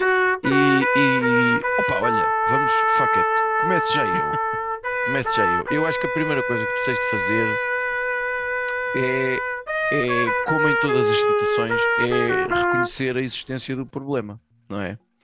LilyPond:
\new Staff \with { instrumentName = "trumpet" } { \time 4/4 \tempo 4 = 149 fis'4 b'16 fis'8. b'4 ais'4 | b'4 a'2.~ | a'1 | b'4 a'4 b'2~ |
b'1~ | b'1 | dis''4 cis''8 b'8 ais'4 gis'4~ | gis'4 ais'4 gis'8 fis'8 f'4 | }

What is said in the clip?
E, e opa, olha, vamos, fuck it, comece já eu. Comece já eu. Eu acho que a primeira coisa que tu tens de fazer é, é como em todas as situações, é reconhecer a existência do problema, não é?